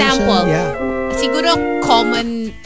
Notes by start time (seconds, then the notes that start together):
0.00 A#3 A#4 C#5 G5
0.40 G#4
0.73 C4 G4 C5 E5
1.15 A#4
1.49 D4 F4 F5
1.86 G#4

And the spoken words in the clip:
example, yeah. siguro common